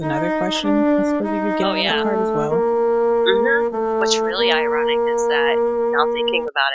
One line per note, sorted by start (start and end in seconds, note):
0.01 0.62 D#4
0.62 1.23 D4
1.23 1.85 D#4
1.88 2.49 A3
2.49 3.71 A#3
3.71 4.32 A3
4.36 6.48 A#3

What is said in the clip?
another question i suppose you could get Oh, into yeah. that card as well hmm What's really ironic is that now thinking about